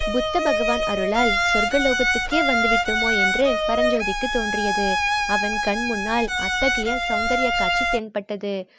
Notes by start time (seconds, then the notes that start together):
0.00 D#5
1.14 F5
1.70 F#5
2.30 F5
2.85 F#5
3.44 D#5
3.99 G#5
6.27 F#5
6.85 F5